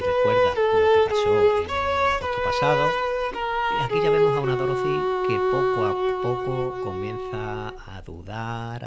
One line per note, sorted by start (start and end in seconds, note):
0.00 0.55 B4
0.55 1.09 A4
1.09 1.65 G#4
1.68 2.21 C#5
2.21 3.32 B4
3.34 3.89 A#4
3.89 4.43 G#4
4.43 7.77 F#4